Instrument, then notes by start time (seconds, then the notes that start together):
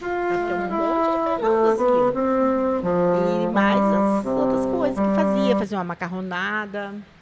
bassoon
0.00 F4
0.69 E4
1.41 A3
1.76 B3
2.14 C4
2.82 F3
3.52 G3
4.22 C3
4.95 G3